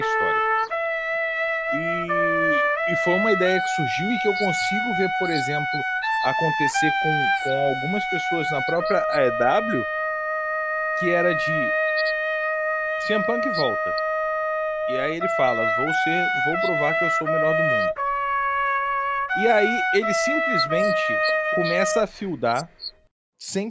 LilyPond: \new Staff \with { instrumentName = "trumpet" } { \time 4/4 \tempo 4 = 87 a'4 e''2 d''4 | e''4 fis''2.~ | fis''8. a''4 g''4 fis''4~ fis''16~ | fis''8. dis''2.~ dis''16~ |
dis''1~ | dis''2 e''4 fis''4 | e''4 dis''4 cis''2 | fis''4 e''4 dis''2 | }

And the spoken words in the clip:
história. E, e, foi uma ideia que surgiu e que eu consigo ver, por exemplo, acontecer com, com algumas pessoas na própria AEW, que era de CM Punk volta. E aí ele fala: vou ser, vou provar que eu sou o melhor do mundo. E aí ele simplesmente começa a fildar, sem